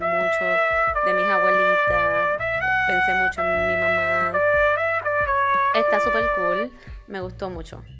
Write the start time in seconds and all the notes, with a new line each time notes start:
0.00 E5
0.94 D5
2.39 E5
2.61 F#5
3.36 E5
4.32 D5
4.77 E5
5.04 D5
5.26 C#5
5.73 D5